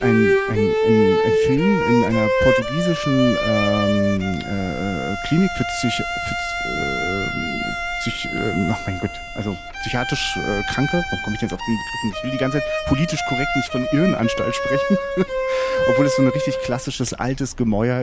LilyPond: \new Staff \with { instrumentName = "violin" } { \time 4/4 \tempo 4 = 114 g'4 a'2 ais'4 | c''4 d''2. | f''1~ | f''1~ |
f''2~ f''8 g''4.~ | g''2 ais''4 dis''4~ | dis''4 f''4 dis''4 cis''4~ | cis''4 c''2. | }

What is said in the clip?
ein, ein, ein, ein Film in einer portugiesischen ähm, äh, Klinik für, Psych, für äh, Psych, äh, ach mein Gott, also psychiatrisch äh, Kranke. Warum komme ich denn jetzt auf den Begriff nicht? Ich will die ganze Zeit politisch korrekt nicht von Irrenanstalt sprechen, obwohl es so ein richtig klassisches altes Gemäuer